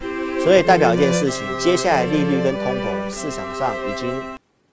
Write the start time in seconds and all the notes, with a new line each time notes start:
0.00 C4 E4 G4 C5
0.61 F3 F4 A4
0.93 B4 D5
1.25 C3 G4 C5 E5
1.85 F3 A4 D5
2.48 G3 G4 B4
3.14 C4 C5 E5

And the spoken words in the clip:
所以代表一件事情，接下来利率跟通膨市场上已经